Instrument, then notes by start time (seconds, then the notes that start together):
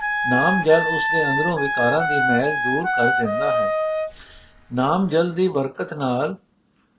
clarinet
0.00 G#5
0.68 A5
1.55 G#5
1.98 F#5
2.41 G#5
2.83 F#5
3.24 D#5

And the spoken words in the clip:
ਨਾਮ ਜਲ ਉਸ ਦੇ ਅੰਦਰੋਂ ਵਿਕਾਰਾਂ ਦੀ ਮੈਲ ਦੂਰ ਕਰ ਦਿੰਦਾ ਹੈ। ਨਾਮ ਜਲ ਦੀ ਬਰਕਤ ਨਾਲ